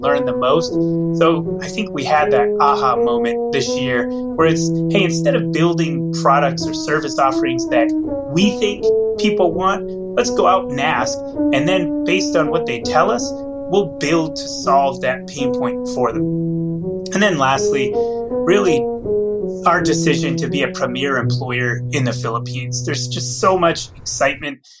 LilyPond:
\new Staff \with { instrumentName = "tuba" } { \time 4/4 \tempo 4 = 82 b4 e4 fis4 gis4 | ais4 b4 e2~ | e4 dis'4 e'8 dis'8 cis'8 b8 | a8 gis8 fis4 b4 cis'8 d'8~ |
d'4 ais8 b8 cis'2 | fis4 b4 e4 fis4 | gis8 ais8 b8 ais8 gis8 fis8 e4 | fis4 b,2. | }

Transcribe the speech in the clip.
learn the most. So I think we had that aha moment this year where it's, hey, instead of building products or service offerings that we think people want, let's go out and ask. And then based on what they tell us, we'll build to solve that pain point for them. And then lastly, really our decision to be a premier employer in the Philippines. There's just so much excitement